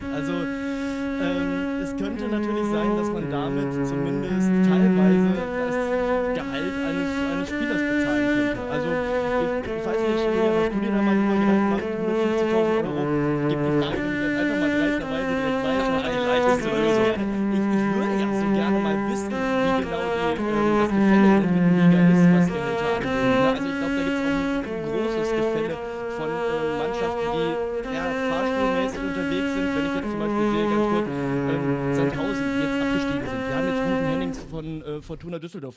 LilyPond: \new Staff \with { instrumentName = "cello" } { \time 4/4 \tempo 4 = 56 cis'2 gis4 cis4 | fis4 b4 cis'4 d'4 | b4 a4 g4 a4 | d4 d'4 c'4 b8 a8 |
g2 c'8 ais8 gis8 g8 | f4 ais8 c'8 cis'4 a4 | ais2 c'4 cis'4 | gis4 cis4 cis'4 c'4 | }